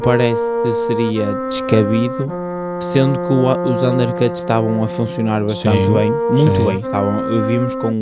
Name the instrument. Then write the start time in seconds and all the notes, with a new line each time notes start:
bassoon
0.00 A#3
1.14 C4
2.26 F3
5.67 A#3
6.80 C4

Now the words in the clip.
parece que seria descabido, sendo que o, os undercuts estavam a funcionar bastante sim, bem, muito sim. bem. Estavam, vimos com